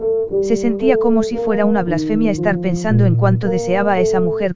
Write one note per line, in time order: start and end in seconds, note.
0.00 0.26 A3
0.30 0.79 G3
0.79 1.32 A3
1.33 1.86 A#3
1.86 2.37 D#3
2.37 2.88 F3
2.88 3.41 A#2
3.44 3.94 A#3
3.94 4.46 A3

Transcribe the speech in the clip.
Se sentía como si fuera una blasfemia estar pensando en cuánto deseaba a esa mujer